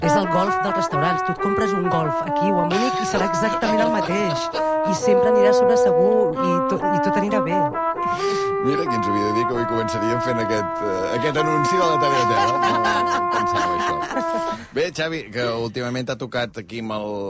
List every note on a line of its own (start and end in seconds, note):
0.02 0.23 D4
0.23 0.46 E4
0.46 0.68 F#4
0.68 0.91 E4
0.92 1.37 F#4
1.39 1.83 G4
1.83 2.04 F#4
2.04 2.26 E4
2.26 2.71 D4
2.71 3.17 F#4
3.19 3.64 E4
3.64 4.08 D#4
4.08 4.54 E4
4.56 5.00 D#4
5.00 6.34 B3
6.34 6.79 C4
6.81 7.26 D4
7.27 7.48 C4
7.48 7.71 D4
7.73 7.96 E4
7.96 8.18 F4
8.18 8.85 G4
8.85 9.53 F4
9.55 11.36 E4
11.36 14.09 F4
14.12 14.58 E4